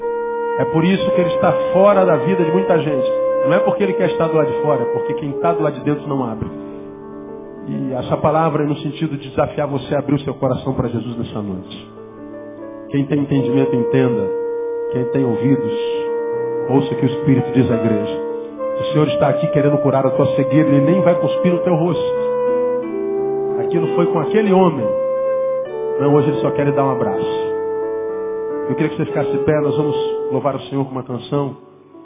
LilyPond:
\new Staff \with { instrumentName = "horn" } { \time 4/4 \tempo 4 = 63 ais'4 c''4 ais'4 c''4 | ais'4. gis'8 g'2~ | g'1~ | g'2 ais'2~ |
ais'2.~ ais'8 c''8 | d''4 c''2 b'4 | g'2 c''4 a'4~ | a'2~ a'8 gis'8 a'4 | }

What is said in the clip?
É por isso que ele está fora da vida de muita gente. Não é porque ele quer estar do lado de fora, é porque quem está do lado de dentro não abre. E essa palavra é no sentido de desafiar você a abrir o seu coração para Jesus nessa noite. Quem tem entendimento, entenda. Quem tem ouvidos, ouça o que o Espírito diz à igreja. O Senhor está aqui querendo curar a tua cegueira, Ele nem vai cuspir no teu rosto. Aquilo foi com aquele homem. Não, hoje Ele só quer lhe dar um abraço. Eu queria que você ficasse de pé, nós vamos louvar o Senhor com uma canção.